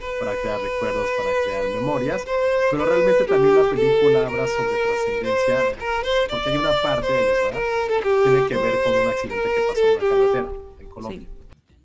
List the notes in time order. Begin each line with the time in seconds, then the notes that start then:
0.00 B4
2.26 C5
2.79 B4
3.27 G4
3.76 A4
4.27 A#4
5.23 C5
5.80 A#4
6.03 C5
6.28 D5
7.02 C5
7.53 A#4
7.89 A4
8.03 G4
8.51 C5
9.29 A#4
9.75 A4
10.00 G4